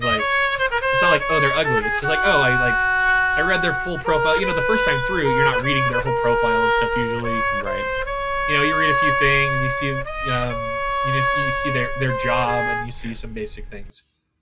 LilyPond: \new Staff \with { instrumentName = "oboe" } { \time 4/4 \tempo 4 = 149 dis''8 cis''4 c''16 ais'16 c''4 cis''4 | a'8 gis'8 fis'2.~ | fis'2 ais'4 b'4~ | b'4 ais'8. b'16 cis''8. b'16 ais'4~ |
ais'2 cis''4 c''4 | cis''1~ | cis''4 dis''4 cis''2~ | cis''2 c''4 gis'4 | }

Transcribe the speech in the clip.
Like it's not like oh they're ugly. It's just like oh I like I read their full profile. You know, the first time through, you're not reading their whole profile and stuff usually. right. you know you read a few things you see um you know you see their their job and you see some basic things